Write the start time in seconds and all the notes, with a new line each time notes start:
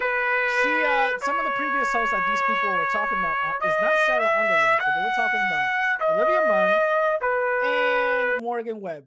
0.00 B4
1.21 C#5
3.60 D#5
4.19 E5
4.79 F#5
5.99 D#5
7.21 B4